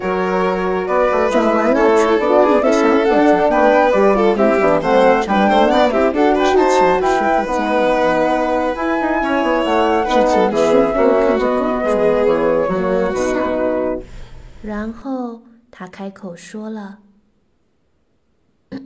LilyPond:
<<
  \new Staff \with { instrumentName = "flute" } { \time 4/4 \tempo 4 = 137 cis''2 d''4 e''4 | cis''4 d''4 e''4 fis''4 | g''4 d''4 e''4 fis''4 | g''4 fis''8 e''8 fis''8 g''8 a''4 |
g''4 fis''2. | gis''2 fis''2 | e''2 dis''2 | cis''2 b'2 | }
  \new Staff \with { instrumentName = "violin" } { \time 4/4 ais'2 b'2 | a'4. gis'8 a'2 | b'4. a'8 g'4 c''4 | b'8 c''8 d''8 g'8 a'8 b'8 c''4 |
b'1~ | b'4 cis''2 b'8 a'8 | gis'4 fis'2 gis'4~ | gis'4 fis'2. | }
  \new Staff \with { instrumentName = "horn" } { \time 4/4 fis'2. e'4~ | e'4 d'4 e'4 d'4~ | d'4 g'8 f'8 e'8 d'8 c'4 | d'4. e'8 fis'2~ |
fis'8 e'8 dis'2. | e'2. dis'4 | b4 cis'4 b2~ | b4 ais4 dis'2 | }
  \new Staff \with { instrumentName = "bassoon" } { \time 4/4 fis2 b8 a8 gis4 | a4 b4 cis'4 d'4 | b4 g4 c'8 b8 a4 | g8 a8 b8 c'8 d'4 dis'4 |
e'4 b2. | e'8 dis'8 cis'8 b8 a4 b4 | e4 ais4 b4 gis4 | e4 fis4 b,2 | }
>>